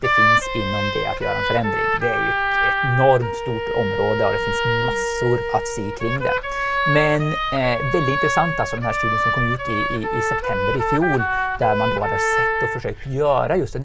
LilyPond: \new Staff \with { instrumentName = "oboe" } { \time 4/4 \tempo 4 = 150 d''4 c''2 b'4 | a'4 g'2. | ais'1~ | ais'2. cis''8 b'8 |
cis''2 dis''4 cis''4~ | cis''2 d''2 | cis''4 a'4 b'4 a'8 g'8 | fis'4 b'4 a'2 | }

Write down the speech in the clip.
det finns inom det att göra en förändring. Det är ju ett, ett enormt stort område och det finns massor att se kring det. Men eh, väldigt intressant alltså den här studien som kom ut i, i, i september i fjol där man då hade sett och försökt göra just en